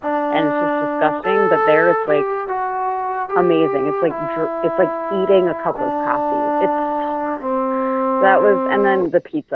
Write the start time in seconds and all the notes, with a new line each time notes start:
0.02 D4
1.23 A4
2.07 G4
2.47 F#4
3.28 G4
4.09 E4
5.76 D4
7.40 C4